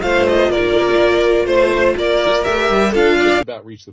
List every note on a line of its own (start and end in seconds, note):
0.00 0.49 A3
0.00 2.44 F4
0.00 0.51 C5
0.00 0.26 F5
0.27 0.51 D#5
0.49 1.45 A#3
0.49 1.45 A#4
0.49 1.46 D5
1.45 1.94 A3
1.45 1.94 C5
1.45 1.95 C5
1.96 2.45 A#3
1.96 2.90 A#4
1.96 2.43 D5
2.43 2.70 A3
2.43 2.93 G4
2.43 2.92 E5
2.70 2.94 G3
2.90 3.43 D4
2.90 3.42 F4
2.90 3.15 A4
2.90 3.43 F5
3.18 3.43 D5